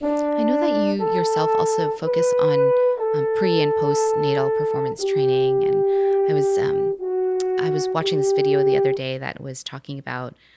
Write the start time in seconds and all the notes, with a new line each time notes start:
0.01 D4
0.98 A4
2.04 B4
2.97 A4
4.99 G4
6.98 F#4
8.00 G4